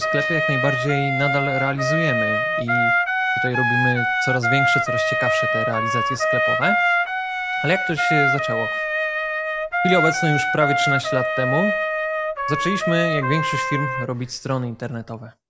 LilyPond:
\new Staff \with { instrumentName = "trumpet" } { \time 4/4 \tempo 4 = 136 dis''2 f''2 | dis''2 f''4 fis''4 | gis''4 fis''4 f''4 dis''4~ | dis''4 cis''4 dis''4 f''4 |
fis''2 f''4 dis''4~ | dis''2 f''4 fis''4 | f''4 dis''2. | cis''4 dis''4 c''2 | }